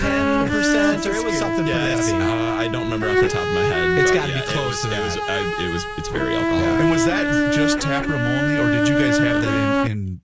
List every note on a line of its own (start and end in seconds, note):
0.01 0.47 C#4
0.48 0.94 D4
0.94 3.01 E4
3.01 3.24 F#4
3.26 3.72 G#4
3.72 4.16 F#4
4.16 6.14 G#4
6.18 7.09 E4
7.09 7.79 D4
7.80 8.04 C#4
8.04 9.43 D4
9.44 9.87 C#4